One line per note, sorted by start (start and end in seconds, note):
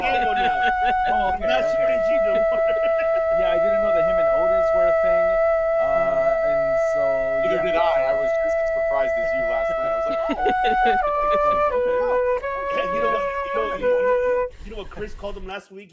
0.00 1.38 F#5
1.39 10.36 E5
10.36 11.02 F#5
11.02 11.70 D5
11.70 12.39 B4
12.41 13.79 C#5
13.80 14.49 B4